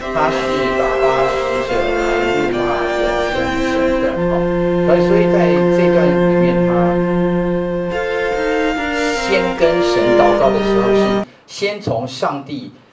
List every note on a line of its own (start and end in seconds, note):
0.00 0.84 C4
0.00 1.69 G4
0.00 2.50 C5
0.00 1.67 E5
0.84 1.65 A#3
1.65 2.49 A3
1.65 3.36 F4
1.65 2.50 F5
2.52 3.32 A#3
2.52 3.32 D5
2.52 4.16 G5
3.32 4.15 C4
3.32 4.17 E4
3.32 8.74 C5
4.15 7.90 F3
4.15 7.91 F4
4.15 7.91 A5
7.91 8.32 F4
7.91 8.74 A4
7.91 9.58 F5
8.35 8.76 D#4
8.75 9.15 D4
8.75 11.24 A#4
8.75 9.59 A#4
9.15 9.57 C4
9.59 9.99 A#3
9.59 10.40 F4
9.59 10.42 D5
9.99 10.40 G#3
10.40 11.24 G3
10.40 11.23 G4
10.40 11.24 D#5